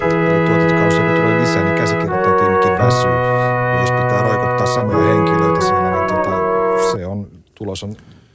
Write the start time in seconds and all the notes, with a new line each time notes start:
0.00 E3 G#4 B4 E5
2.07 F#3 F#4 A#4 C#5
2.78 B2 B4 D#5
4.89 E3 G#4 C#5
5.56 F#3 F#4
5.92 E4
6.09 D#4
6.28 E4 A#4